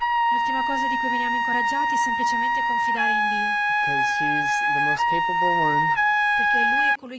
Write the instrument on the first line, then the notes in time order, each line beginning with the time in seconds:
trumpet
0.00 A#5
2.97 G#5
4.97 A#5
5.96 G#5